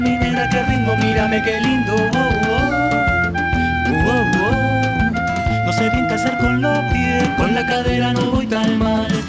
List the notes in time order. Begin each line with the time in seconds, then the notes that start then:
0.00 F5
0.32 G5
1.51 G#5
2.13 G5
2.70 F5
3.33 G5
3.92 G#5
4.51 G5
5.13 F5
6.61 G5